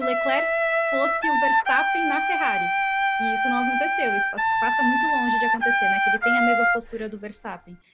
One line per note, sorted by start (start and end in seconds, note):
0.00 1.21 E5
1.21 1.62 A5
1.65 4.36 G5
4.36 5.58 A5
5.59 6.20 G5
6.21 6.82 F5